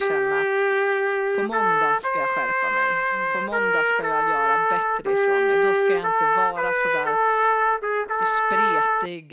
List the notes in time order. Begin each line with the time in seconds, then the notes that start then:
0.00 G4
1.51 A4
2.03 C5
3.51 A#4
4.02 A4
5.05 G4
6.02 A4
6.56 B4
7.05 A4
7.82 G#4
8.09 A4